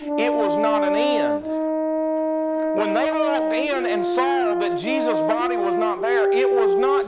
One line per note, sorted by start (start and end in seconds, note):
0.00 1.41 D4
1.41 3.67 D#4
3.70 4.82 F4
4.82 5.38 D#4
5.38 5.95 F4
5.96 7.07 G4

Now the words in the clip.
it was not an end. When they walked in and saw that Jesus' body was not there, it was not